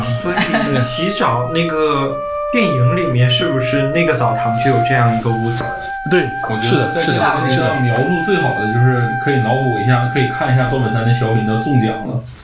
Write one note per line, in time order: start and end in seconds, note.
0.00 2.09 D#5
2.09 3.14 D5
3.15 4.16 D#5
4.16 5.21 F5
5.27 12.06 G5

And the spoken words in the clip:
所以洗澡那个电影里面是不是那个澡堂就有这样一个屋子？对，我觉得，是得在这个的，是的问题上描述最好的就是可以脑补一下，可以看一下赵本山的小品叫《中奖了》。